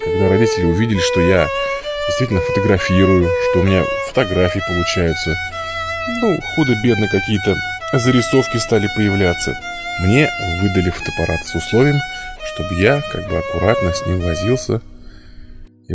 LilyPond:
\new Staff \with { instrumentName = "violin" } { \time 4/4 \tempo 4 = 131 a'2 b'4 cis''4 | d''4 b'4 cis''4 b'4 | cis''4 dis''4 e''4 fis''4 | e''2 fis''4 g''4 |
fis''4 e''2 fis''4~ | fis''4 f''2. | gis''4 fis''2 dis''4~ | dis''4 cis''2 dis''4 | }